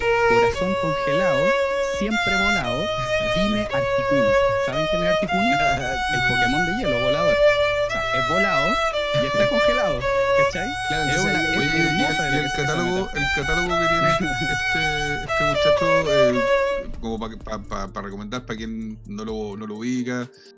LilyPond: \new Staff \with { instrumentName = "violin" } { \time 4/4 \tempo 4 = 114 ais'4 cis''2. | f''4 dis''2 cis''4~ | cis''4 dis''4 f''4 fis''4~ | fis''4 d''2 e''4~ |
e''4 d''2 cis''4 | fis''1~ | fis''4 g''8 fis''8 e''4 fis''4~ | fis''4 e''8 d''8 cis''8 d''8 cis''4 | }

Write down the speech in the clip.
Corazón congelado, siempre volado, dime Articuno. ¿Saben quién es Articuno? el Pokémon de hielo volador. O sea, es volado, y está congelado, ¿cachai? Claro, entonces una, es hermosa y, el, catálogo, el catálogo que tiene este, este muchacho, eh, como para pa, pa, recomendar para quien no lo, no lo ubica,